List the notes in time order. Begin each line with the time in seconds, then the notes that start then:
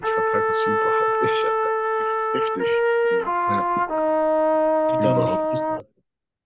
0.02 A4
2.59 A#4
3.25 F4
3.88 D#4